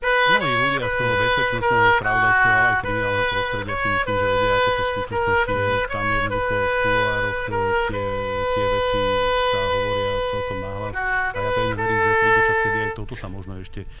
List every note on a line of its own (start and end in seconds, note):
0.02 0.39 B4
0.39 0.80 C#5
0.81 1.61 B4
1.61 2.01 A#4
2.03 2.83 F#4
2.83 3.64 B4
3.67 4.05 C#5
4.05 5.07 B4
5.11 5.47 A#4
5.47 5.87 B4
5.89 6.29 C#5
6.30 7.50 B4
7.50 7.91 A#4
7.92 10.93 B4
10.93 11.33 F#4
11.34 11.74 B4
11.77 12.98 A4